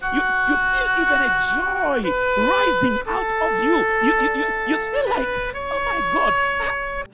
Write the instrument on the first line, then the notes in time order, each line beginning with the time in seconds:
oboe
0.01 F#4
2.03 B4
3.06 A4
5.05 B4
5.53 C#5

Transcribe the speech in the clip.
You, you feel even a joy rising out of you. You, you, you, you feel like, oh my God, I,